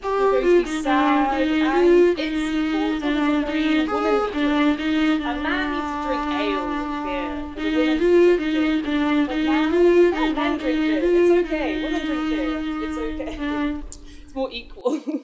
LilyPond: \new Staff \with { instrumentName = "viola" } { \time 4/4 \tempo 4 = 139 g'4 f'8 dis'8 d'4 dis'4 | f'4 dis'2 d'4 | dis'4 gis'4 d'4 dis'4 | d'1~ |
d'4. dis'4 f'4 dis'8~ | dis'8 d'4 dis'4 f'4 dis'8 | d'8 dis'4 f'4 dis'4.~ | dis'2. d'4 | }